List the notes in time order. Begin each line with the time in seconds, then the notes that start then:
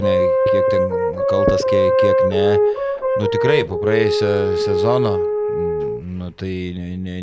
0.00 C5
0.90 A#4
1.16 C#5
1.61 C5
2.31 G#4
2.74 C#5
3.00 C5
3.22 A#4
3.70 G#4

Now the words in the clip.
ne, kiek ten kaltas, kiek, kiek ne. Nu tikrai, po praėjusio sezono, nu tai ne, ne,